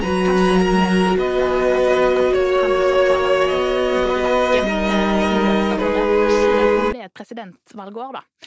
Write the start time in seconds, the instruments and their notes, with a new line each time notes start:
0.00 cello F#3, viola F#4, violin B4 A#5
0.59 violin A#4
1.16 cello B3, violin B4 D#5
2.33 cello A#3, violin C#5
3.48 cello B3, violin D#5
4.08 violin B4
4.61 cello G3, viola D#4
4.68 violin A#4
5.77 cello G#3, violin G#4 B4